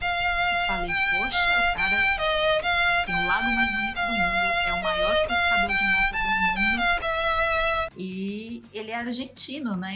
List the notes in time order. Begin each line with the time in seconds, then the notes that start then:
0.01 F5
0.87 G5
1.32 F5
1.77 G5
2.18 D#5
2.62 F5
3.07 G5
3.95 F5
4.82 D#5
5.29 F5
5.68 G5
6.13 A5
6.56 G5
6.77 F5
7.01 E5